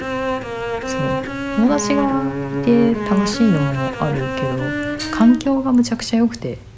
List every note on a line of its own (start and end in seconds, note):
0.00 0.42 C4
0.42 0.82 A#3
0.82 1.23 C4
1.26 1.67 C#4
1.67 2.09 G#3
2.10 2.93 C#3
2.93 3.33 G#3
3.33 3.74 C#4
3.74 3.93 C4
3.93 4.14 A#3
4.19 4.58 C4
4.58 4.98 D4
4.98 5.39 D#4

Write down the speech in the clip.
そう。友達がいて楽しいのもあるけど環境がむちゃくちゃ良くて